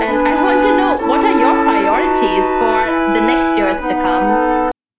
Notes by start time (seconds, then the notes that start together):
0.00 B3 B4 G#5
0.06 D4
0.98 C#4 E4 A4 A5
1.90 D#4 F#4 B4
2.82 E4 G#5
3.77 B3 D#4 F#5
4.27 A4